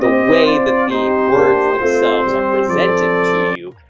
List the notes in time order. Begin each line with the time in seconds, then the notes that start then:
0.00 C4 G4 C5 D#5
0.44 F4 D5
0.90 D#4 G4 C5
1.32 A#3 D4
1.78 A3 C4 F4
2.24 G3 G4
2.68 F3 A4 D5